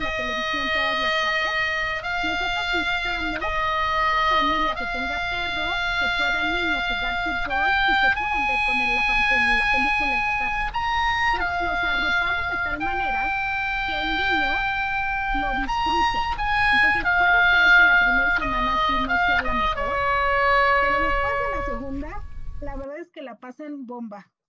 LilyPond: \new Staff \with { instrumentName = "oboe" } { \time 4/4 \tempo 4 = 88 dis''2. f''4~ | f''4 dis''2 f''4~ | f''2. g''4 | gis''2.~ gis''8. ais''16~ |
ais''8. f''2 g''4~ g''16~ | g''2. ais''4 | gis''4 f''2 dis''4 | f''8 dis''8 cis''2. | }